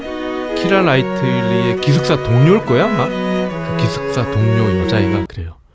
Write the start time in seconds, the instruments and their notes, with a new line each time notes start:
0.00 cello B3, viola D#4, violin F#4 D#5
0.47 viola E4, violin G#4
0.89 cello F#3, viola F#4, violin A#4 C#5
1.77 cello B3, violin B4 D#5
2.18 cello A#3
2.63 cello G#3, viola B3, violin E5
3.06 cello F#3, violin D#5
3.48 cello E3, viola G#4, violin C#5
3.95 cello C#3
4.39 cello F#3, viola F#4, violin A#4
4.83 viola E4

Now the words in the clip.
키라 나이틀리의 기숙사 동료일 거야, 아마. 그 기숙사 동료 여자애가 그래요.